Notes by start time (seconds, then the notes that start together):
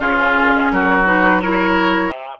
0.00 C#3 C#4 F4 G#4
0.71 F#3 F#4 A#4
1.05 D#4 B4
1.42 E4 A#4 C#5